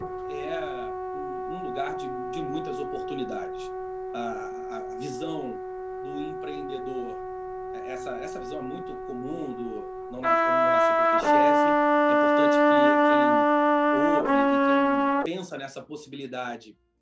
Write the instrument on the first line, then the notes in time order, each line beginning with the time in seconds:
trombone
0.00 F#4
10.23 E4
11.23 D4
14.25 C#4